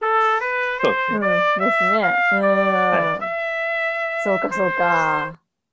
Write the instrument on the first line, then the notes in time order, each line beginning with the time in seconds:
trumpet
0.01 A4
0.40 B4
0.79 C5
1.21 D5
1.59 E5
2.01 F5
2.41 D5
3.20 E5
4.51 C5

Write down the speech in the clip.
そうですね。うん、ですね。うん、はい、そうか、そうか。